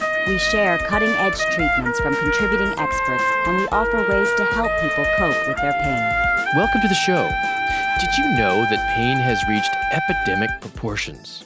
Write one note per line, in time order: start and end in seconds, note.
0.00 0.90 D#5
0.90 1.36 D5
1.38 1.58 D#5
1.58 1.81 F5
1.85 2.77 A#4
2.77 3.70 C5
3.72 4.62 A#4
4.62 5.55 D#5
5.56 6.45 F5
6.45 10.60 G5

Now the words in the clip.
We share cutting edge treatments from contributing experts, and we offer ways to help people cope with their pain. Welcome to the show. Did you know that pain has reached epidemic proportions?